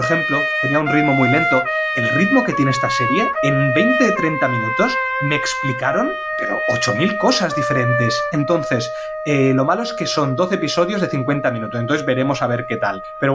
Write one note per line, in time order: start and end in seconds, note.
0.00 0.84 D#5
0.85 1.64 F5
1.64 2.48 D#5
2.50 3.34 C#5
3.34 4.16 D#5
4.16 5.82 C5
5.83 7.49 D#5
7.49 8.32 D5
8.32 13.31 D#5